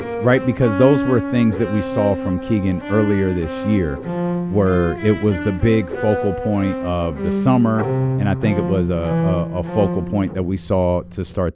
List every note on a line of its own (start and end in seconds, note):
0.00 0.31 A#3
0.32 0.59 C4
0.59 1.53 C#4
1.57 2.81 C4
2.81 3.41 D4
3.41 4.04 C4
4.04 4.66 F3
4.66 4.97 F4
4.97 5.28 E4
5.30 5.59 D4
5.59 5.91 C4
5.94 6.55 B3
6.55 7.15 C4
7.15 7.78 G3
7.82 8.43 C3
8.43 9.05 F3
9.05 9.66 E3
9.66 10.29 F3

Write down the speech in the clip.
right? Because those were things that we saw from Keegan earlier this year where it was the big focal point of the summer. And I think it was a, a, a focal point that we saw to start